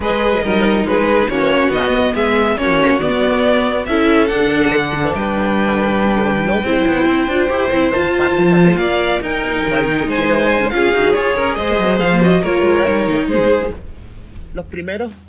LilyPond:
<<
  \new Staff \with { instrumentName = "violin" } { \time 4/4 \tempo 4 = 140 dis''2 b'4 cis''4 | dis''4 e''4 cis''4 d''4~ | d''4 e''4 fis''2 | g''1~ |
g''2~ g''8 a''4.~ | a''8 f''4 g''2 gis''8~ | gis''4 f''4 cis''4 dis''4 | f''8 dis''8 cis''2 c''4 | }
  \new Staff \with { instrumentName = "violin" } { \time 4/4 b'4 ais'4 gis'4 fis'4~ | fis'4 gis'4 fis'2~ | fis'4 a'2. | b'2.~ b'8 c''8~ |
c''1~ | c''8 d''4 ais'2 c''8~ | c''4 gis'4. ais'8 c''4~ | c''4 ais'2 gis'4 | }
  \new Staff \with { instrumentName = "viola" } { \time 4/4 gis'4 dis'2 cis'4 | b2 cis'4 b4~ | b4 e'4 d'2~ | d'2.~ d'8 e'8~ |
e'4 f'8 g'8 e'8 f'4.~ | f'4. dis'2~ dis'8~ | dis'4 f'8 fis'8 gis'2~ | gis'8 fis'8 f'4 dis'2 | }
  \new Staff \with { instrumentName = "cello" } { \time 4/4 gis4 g4 gis4 ais4 | b4 gis4 ais4 b4~ | b4 cis'4 d'4 d4 | g2.~ g8 c'8 |
b8 c'8 d'8 e'8 c'8 f'4 f8~ | f8 ais4 dis'4 dis4 gis8~ | gis4 cis'8 dis'8 f'8 cis'8 gis8 fis8 | f4 ais8 gis8 g8 dis8 gis4 | }
>>